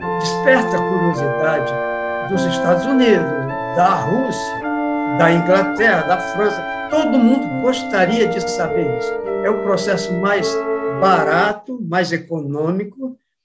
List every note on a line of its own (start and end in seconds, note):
0.00 1.13 F3
0.00 2.31 F4
0.00 1.13 A4
0.00 1.15 A5
1.13 2.28 A#3
1.13 2.29 D5
1.13 3.47 G5
2.31 3.45 C4
2.31 4.60 E4
2.31 2.88 C5
2.90 3.45 A#4
3.45 4.61 C#4
3.45 8.04 A4
3.45 4.63 A5
4.60 5.75 D4
4.60 5.76 D4
4.60 5.79 F5
5.77 6.92 C#4
5.77 6.93 E4
5.77 6.89 G5
6.89 7.49 D4
6.89 10.38 D4
6.89 9.20 F5
7.49 8.07 C4
8.04 8.66 A#3
8.04 10.35 A#4
8.67 9.23 A3
9.23 10.37 G3
9.23 11.52 E5
10.37 11.52 A3
10.37 11.52 C#4
10.37 10.95 A4
10.95 11.52 G4